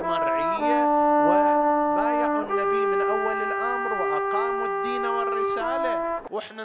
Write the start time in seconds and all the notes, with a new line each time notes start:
0.00 E4
0.59 D4
2.49 G4
5.60 E4